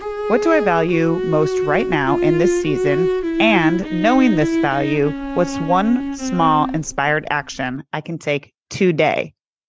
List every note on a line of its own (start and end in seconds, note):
0.00 0.88 G#4
0.89 2.06 F#4
2.06 2.63 F4
2.63 3.22 F#4
3.22 3.81 E4
3.84 4.40 D#4
4.40 4.69 E4
4.71 5.00 D#4
5.01 6.18 C#4
6.18 6.76 C4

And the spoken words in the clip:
What do I value most right now in this season? And knowing this value, what's one small inspired action I can take today